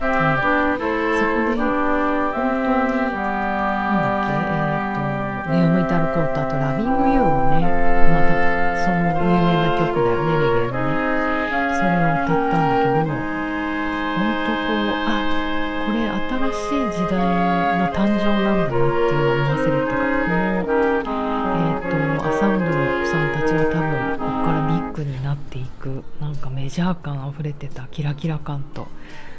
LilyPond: <<
  \new Staff \with { instrumentName = "flute" } { \time 4/4 \tempo 4 = 77 e''8 d''8 c''4 d''4 e''4 | d''2. e''4~ | e''8. g''4 f''2~ f''16~ | f''8. cis''4 dis''4 f''4 g''16~ |
g''8. gis''2.~ gis''16~ | gis''4 dis''4 f''4 dis''4 | cis''4 c''4 ais'4 gis'4 | cis''4 c''8 ais'4. gis'4 | }
  \new Staff \with { instrumentName = "oboe" } { \time 4/4 g'4 a'4 g'2~ | g'1~ | g'4.~ g'16 a'2 c''16~ | c''8. ais'4 gis'2 ais'16~ |
ais'8. c''2.~ c''16~ | c''2 cis''4 c''4 | ais'4. gis'4 g'8 dis'4 | gis'8 g'8 gis'4. g'8 dis'4 | }
  \new Staff \with { instrumentName = "clarinet" } { \time 4/4 c'8 d'8 e'4 d'4 c'4 | b2. c'4~ | c'2.~ c'8. f'16~ | f'4.~ f'16 dis'4 cis'4~ cis'16~ |
cis'8. dis'2.~ dis'16~ | dis'4 gis'2~ gis'8 g'8 | f'4 dis'4. cis'8 c'4 | cis'8 dis'8 f'4 dis'8. cis'16 c'4 | }
  \new Staff \with { instrumentName = "bassoon" } { \time 4/4 c'8 b8 a4 b4 c'4 | g2. c'4~ | c'8. e4 f2 a16~ | a8. ais4 c'4 cis'4 ais16~ |
ais8. gis2.~ gis16~ | gis2 cis'4 gis4 | ais4 c'8 cis'8 dis'8 dis8 gis8 fis8 | f8 dis8 cis4 dis4 gis,4 | }
>>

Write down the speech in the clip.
うん、そこで本当になんだっけ？えっ、ー、と「上を向いて歩こうと」あと「ラビング・ユー」をねまたその有名な曲だよねレゲエのね。それを歌ったんだけど本当こうあっこれ新しい時代の誕生なんだなっていうのを思わせるっていうかこのえーと、アサウンドのさんたちは多分ここからビッグになっていくなんかメジャー感あふれてたキラキラ感と。